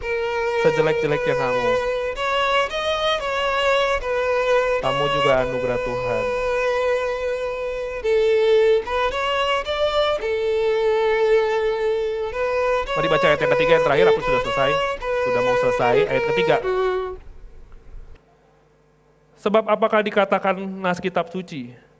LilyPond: \new Staff \with { instrumentName = "violin" } { \time 4/4 \tempo 4 = 112 ais'2 b'2 | cis''4 dis''4 cis''4. b'8~ | b'4 cis''4 b'2~ | b'2. a'4~ |
a'8 b'8 cis''4 d''4 a'4~ | a'2. b'4 | cis''4 b'4 a'8 b'8 cis''4 | b'4. ais'16 gis'16 ais'4 fis'4 | }